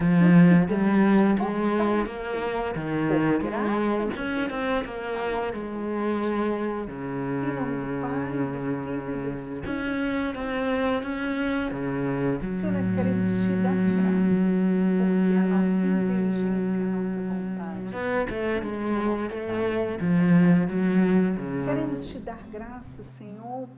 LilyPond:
\new Staff \with { instrumentName = "cello" } { \time 4/4 \tempo 4 = 87 f4 g4 gis4 ais4 | dis4 gis4 cis'8 c'8 ais4 | gis2 cis2~ | cis2 cis'4 c'4 |
cis'4 cis4 fis2~ | fis1~ | fis2 b8 a8 gis4 | a4 f4 fis4 cis4 | }